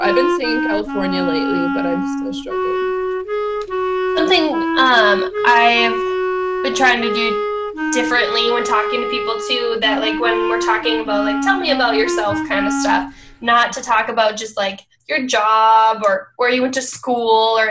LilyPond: \new Staff \with { instrumentName = "clarinet" } { \time 4/4 \tempo 4 = 147 f'4 dis'4 cis'2~ | cis'2 fis'2 | gis'4 fis'2 e'4 | fis'4 gis'4 fis'2~ |
fis'4 gis'2 dis'4 | gis'1 | cis'8 dis'8 f'4. dis'8 cis'4~ | cis'8 c'8 cis'8 f'8 dis'8 cis'4. | }